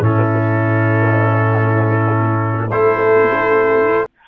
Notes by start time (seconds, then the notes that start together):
0.00 A2 C#4 E4 A4
2.71 A3 E4 A4 C5